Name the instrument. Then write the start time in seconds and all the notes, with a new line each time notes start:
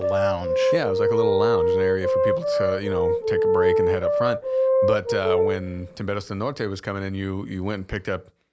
horn
0.00 D5
0.41 C5
0.81 A#4
2.01 C5
2.41 D5
2.82 A#4
3.21 A4
4.00 D5
4.42 C5
5.05 A#4
5.22 A4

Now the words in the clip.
like a lounge. Yeah, it was like a little lounge, an area for people to, you know, take a break and head up front. But uh, when Timberos del Norte was coming in, you you went and picked up